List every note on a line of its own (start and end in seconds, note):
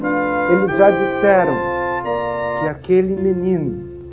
0.00 0.67 D4
0.00 0.68 F4
0.00 0.68 B4
0.00 0.67 F5
0.67 1.35 E4
0.67 1.35 G4
0.67 2.04 C5
0.67 1.34 G5
1.35 2.02 F4
1.35 2.69 F4
1.35 2.04 A5
2.04 2.69 A#3
2.04 2.69 D5
2.04 2.69 A#5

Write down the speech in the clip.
eles já disseram que aquele menino